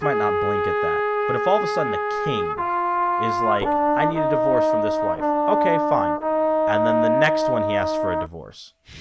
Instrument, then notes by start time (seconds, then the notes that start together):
trombone
0.01 G#4
2.57 F4
3.63 D4
4.14 D#4
5.18 D4
6.20 D#4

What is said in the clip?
might not blink at that. But if all of a sudden the king is like, I need a divorce from this wife. Okay, fine. And then the next one he asks for a divorce.